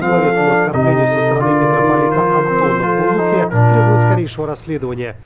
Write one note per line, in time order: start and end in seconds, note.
0.00 0.70 F3
0.00 0.34 C4
0.00 0.73 A4
0.00 0.71 F5
0.34 0.69 D4
0.73 1.41 C3
0.73 1.39 D#4
0.73 1.07 G4
0.73 1.41 D#5
1.08 1.42 A4
1.39 1.75 D3
1.39 2.44 F4
1.39 2.83 A#4
1.39 2.10 D5
1.79 2.14 D#3
2.10 3.52 F3
2.10 3.49 C5
2.48 2.82 C4
2.82 3.16 F4
2.82 3.53 A4
3.17 3.51 D#4
3.49 4.22 A#2
3.49 4.21 D4
3.49 4.23 F4
3.49 4.19 A#4